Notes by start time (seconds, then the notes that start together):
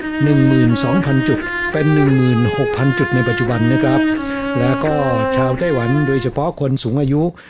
0.00 D#4
0.69 C#4
1.04 D#4
1.40 F4
1.72 G4
2.09 G#4
2.77 F4
3.51 D#4
4.16 C#4
4.88 C4
5.59 F4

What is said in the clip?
12,000 จุด เป็น 16,000 จุดในปัจจุบันนะครับ และก็ชาวไต้หวันโดยเฉพาะคนสูงอายุ